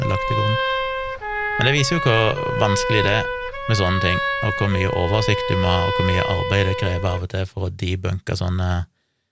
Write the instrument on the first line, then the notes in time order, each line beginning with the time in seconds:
oboe
0.00 C5
1.20 G#4
1.76 C#5
2.35 B4
3.52 C#5
4.70 B4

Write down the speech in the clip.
lagt til grunn. Men det viser jo hvor vanskelig det er med sånne ting, og hvor mye oversikt du må ha, og hvor mye arbeid det krever av og til for å debunke sånne